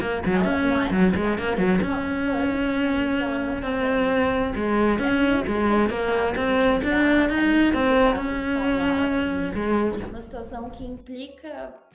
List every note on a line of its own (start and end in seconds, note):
0.00 0.23 A#3
0.25 0.44 F#3
0.44 0.90 C#4
0.90 1.13 F#3
1.15 1.38 G#3
1.38 1.57 A#3
1.57 1.79 F#3
1.81 3.62 C#4
3.62 4.53 C4
4.55 4.98 G#3
4.98 5.44 C#4
5.47 5.89 G#3
5.89 6.35 A#3
6.36 6.81 C4
6.83 7.29 D4
7.29 7.73 D#4
7.73 8.15 C4
8.15 9.52 C#4
9.54 9.99 G#3